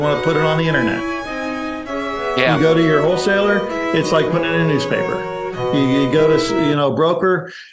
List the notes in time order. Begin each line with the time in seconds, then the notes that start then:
0.00 D#4 F#4 B4 F#5
0.63 E4 G#5
0.94 C#5
1.24 C4 D#4 D#5
1.84 C#4 G#4 C#5 E5
2.15 B3
2.45 A#3 F#4 F#5
2.76 E5
3.08 B3 B4 D#5
3.40 A#3
3.69 G#3 E4 E5
3.99 F#3 F#4 D#5
4.29 E3 G#4 C#5
4.91 F#3 F#4 A#4
5.53 B2 B4 D#5
6.14 G#3 E4 E5
6.45 A#4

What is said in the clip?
want to put it on the internet yeah you go to your wholesaler it's like putting in a newspaper You, you go to you know broker,